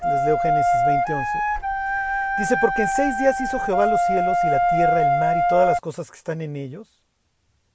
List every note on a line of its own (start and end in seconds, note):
0.00 1.05 F5
1.05 1.57 G#5
1.61 3.71 G5
3.71 5.79 F5